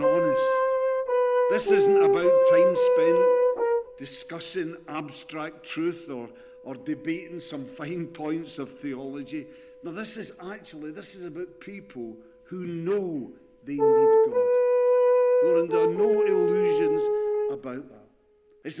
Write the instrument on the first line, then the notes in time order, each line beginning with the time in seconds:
horn
0.00 C5
1.06 B4
1.66 G4
2.21 C5
2.74 B4
3.57 A#4
3.84 B4
13.77 A4
14.31 B4
15.69 A4
15.95 G#4